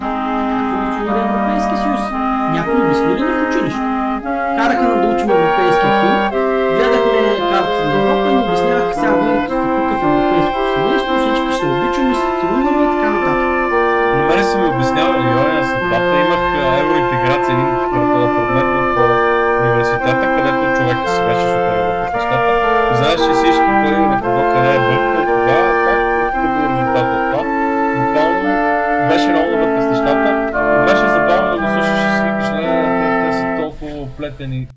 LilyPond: <<
  \new Staff \with { instrumentName = "flute" } { \time 4/4 \tempo 4 = 57 gis'4 dis''2. | f''4 g''4 e''4 f''4~ | f''4 g''2 a''4~ | a''4 g''2 a''4~ |
a''2 g''2 | f''2 g''4 f''8 g''8~ | g''2 a''4 f''4 | e''4 d''4 e''2 | }
  \new Staff \with { instrumentName = "oboe" } { \time 4/4 dis'2 gis'2~ | gis'4 cis''4 c''2~ | c''8 b'8 c''2. | d''2 c''2~ |
c''4 d''2 c''4~ | c''4 d''4 g'4 c''4 | d''4 c''8 ais'8 a'2~ | a'8 g'8 f'4 g'4 a'4 | }
  \new Staff \with { instrumentName = "clarinet" } { \time 4/4 c'4 ais4 c'8 cis'8 dis'8 c'8 | cis'8 f'8 ais'4 g'4 f'16 gis'16 g'8 | gis'8 d'8 e'8 f'8 g'8 e'8 f'4~ | f'2 e'4 f'4~ |
f'2. e'4 | a'4 ais'4 e'4 f'4~ | f'4 e'2 d'4 | cis'4 a4 g4 c'4 | }
  \new Staff \with { instrumentName = "bassoon" } { \time 4/4 gis4 g4 gis8 ais8 c'8 gis8 | cis'8 c'8 ais8 g8 c'8 ais8 gis8 g8 | f8 e8 c'8 d'8 e'8 c'8 f'8 e'8 | d'8 c'8 ais4 c'4 f4 |
f'8 e'8 d'8 c'8 ais4 c'4 | f4 ais8 a8 ais8 g8 a4 | ais4 c'4 cis'4 d'4 | a4 d4 e4 f4 | }
>>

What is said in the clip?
А как функционира Европейския съюз? Някой обясни ли ни в училище? Караха на да учим европейския химн, гледахме картата на Европа и ни обясняваха, сега вие сте тук в европейското семейство, всички се обичаме, се целуваме и така нататък. На мене са ми обяснявали ирония на съдбата. Имах евроинтеграция, един предмет в университета, където човек си беше супер навътре с нещата и знаеше всички кой на кого къде е бъркал, кога, как и какъв бил резултат от това. Буквално беше много навътре с нещата и беше забавно да го слушаш и си викаш, ле, те, те са толкова плетени,